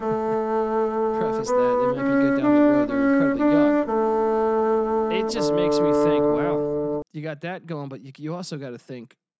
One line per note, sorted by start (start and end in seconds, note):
0.00 1.45 A3
1.45 1.94 B3
1.95 2.41 C#4
2.41 2.87 D4
2.87 3.36 C#4
3.38 3.86 D4
3.86 5.31 A3
5.34 7.02 D3